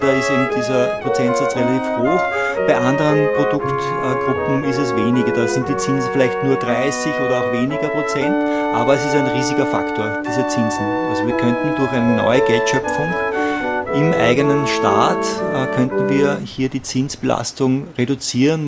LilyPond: <<
  \new Staff \with { instrumentName = "trumpet" } { \time 4/4 \tempo 4 = 117 e''4 gis''4 fis''2 | f''4 dis''2 cis''4~ | cis''2 b'4 cis''4~ | cis''4 dis''2 e''4 |
fis''1 | a''2 gis''2 | a''4 gis''4 fis''4 e''4 | cis''2 d''4 b'4 | }
  \new Staff \with { instrumentName = "horn" } { \time 4/4 cis''4 dis''4 cis''4 dis''4~ | dis''8 cis''4. c''4 gis'4~ | gis'4 fis'4 f'4 ais'4~ | ais'4 b'2 a'4~ |
a'1 | d''4 b'2 cis''4~ | cis''4 b'8 a'4 fis'8 b'8 gis'8 | e'2 d'2 | }
  \new Staff \with { instrumentName = "trombone" } { \time 4/4 gis'2 fis'8 f'8 dis'4 | f'8 gis'8 ais'8 dis'8 gis'8 fis'8 f'4~ | f'8 dis'8 cis'4. b8 fis'4~ | fis'2. e'4 |
d'1 | fis'2 e'2~ | e'4 d'8 e'8 fis'8 d'8 b4 | a2. g4 | }
  \new Staff \with { instrumentName = "tuba" } { \time 4/4 cis'4 gis4 ais4 c'4 | cis'4 fis4 gis4 cis4 | cis'8 b8 ais4 gis4 fis4~ | fis4 b2 cis'4 |
d'1~ | d'4 dis'4 e'8 dis'8 cis'8 b8 | a4 b8 cis'8 d'8 b8 gis8 e8 | a4 g4 fis4 g4 | }
>>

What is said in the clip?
Da ist eben dieser Prozentsatz relativ hoch. Bei anderen Produktgruppen ist es weniger. Da sind die Zinsen vielleicht nur 30 oder auch weniger Prozent. Aber es ist ein riesiger Faktor, diese Zinsen. Also wir könnten durch eine neue Geldschöpfung im eigenen Staat äh, könnten wir hier die Zinsbelastung reduzieren.